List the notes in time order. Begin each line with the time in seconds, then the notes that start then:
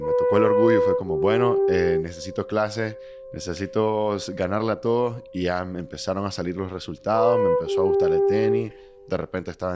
0.00 B4
1.05 G4
2.05 C5
7.13 B4
7.64 G4